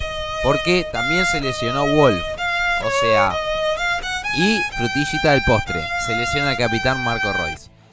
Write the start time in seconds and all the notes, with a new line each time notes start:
0.00 D#5
0.93 F5
1.42 D#5
2.37 F5
2.82 C#5
3.30 D#5
3.77 F5
4.02 F#5
4.23 G#5
4.71 G5
5.66 F5
6.61 G5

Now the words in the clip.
Porque también se lesionó Wolf. O sea, y frutillita del postre. Se lesiona el capitán Marco Royce.